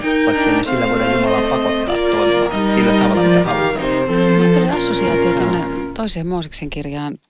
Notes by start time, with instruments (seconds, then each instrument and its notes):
0.00 viola D#4, cello D#4, violin A#4 G5
0.34 viola D4
0.63 cello A3, viola C4, violin C5 F5
1.26 violin D#5
1.87 cello A#3, viola F4, violin A#4 D5
2.50 cello G3, viola D#4, violin D#5
3.13 cello F3, viola F4, violin D5
3.43 cello D#3, viola G4, violin F5
3.76 cello C3, viola D#4, violin C5
4.05 cello F3, viola C4, violin A4
4.37 viola F4
4.55 viola D#4
4.70 cello A#2, viola C#4, violin F4 A#4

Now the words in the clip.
niin. vaikka ei me sillä voida Jumalaa pakottaa toimimaan sillä tavalla, mitä halutaan. Mutta. Mulle tuli assosiaatio tuonne toiseen Mooseksen kirjaan